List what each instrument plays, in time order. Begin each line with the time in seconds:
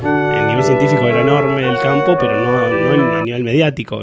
0.00 tuba D3, trombone D4, horn F#4, trumpet F#5
0.56 tuba G3, horn B4, trumpet E5
1.08 tuba A3, trombone C#4, horn A4
1.61 tuba A#3, trombone F#4, horn C#5, trumpet F#5
2.17 tuba B3, trumpet D5
2.45 horn B4
2.70 tuba E3, trombone G4
2.98 trombone E4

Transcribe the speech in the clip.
el nivel científico era enorme el campo, pero no, no en- a nivel mediático.